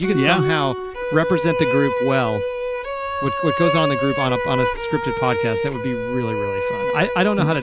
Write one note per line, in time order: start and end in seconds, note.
0.03 0.94 F#4
0.94 2.84 B4
2.84 4.27 C#5
4.27 4.74 B4
4.76 5.71 A#4
5.72 7.62 B4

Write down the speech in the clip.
you can Yeah. somehow represent the group well, what what goes on in the group on a on a scripted podcast, that would be really really fun. I I don't know how to